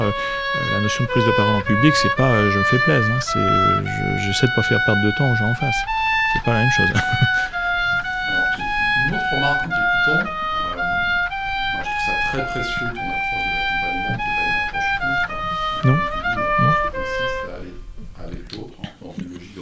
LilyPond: \new Staff \with { instrumentName = "oboe" } { \time 4/4 \tempo 4 = 110 cis''2 b'4 cis''4 | d''2 e''4 fis''4~ | fis''2~ fis''16 g''8 a''4 gis''16~ | gis''8. fis''4 f''4 fis''4 gis''16~ |
gis''8. fis''4 f''4 dis''4 f''16~ | f''8. g''4 gis''4 f''4 g''16~ | g''2 gis''4 g''8 f''8 | dis''4 d''8 dis''16 f''16 d''4 c''4 | }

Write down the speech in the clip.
Euh, euh, la notion de prise de parole en public, c'est pas je me fais plaisir, hein. c'est j'essaie de ne pas faire perdre de temps aux gens en face. C'est pas la même chose. Alors, j'ai une autre remarque en t'écoutant. moi, je trouve ça très précieux, ton approche de l'accompagnement, qui n'est pas une approche contre. Non. Tu dis une approche qui consiste à aller avec l'autre